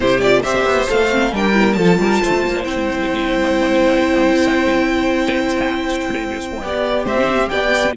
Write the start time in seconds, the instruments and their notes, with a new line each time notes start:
0.00 cello C3, viola E4, violin G4 C5
0.20 viola F4, violin D5
0.42 cello C4, viola G4, violin C5 E5
0.65 cello B3
0.87 cello A3, viola A4, violin F5
1.09 viola C4
1.32 cello G3, viola D4, violin A#4 G5
1.52 viola E4
1.73 cello F3, viola F4, violin A4 A5
1.97 cello G3, violin A#4
2.22 cello A3, violin C5
2.45 cello A#3
2.63 cello C4, viola E4, violin G5
6.62 cello B3, viola G4, violin D5
7.04 cello C4, violin C5 E5
7.49 cello B3, violin D5 G5